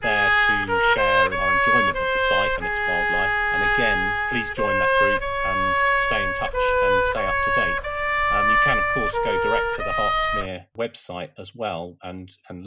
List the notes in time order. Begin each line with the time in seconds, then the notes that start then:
0.01 G#4
0.68 A#4
0.96 C5
1.30 C#5
1.94 C5
2.60 G#4
4.57 C5
5.20 C#5
6.53 B4
7.15 C#5
7.83 D5
9.13 A#4
9.78 D#5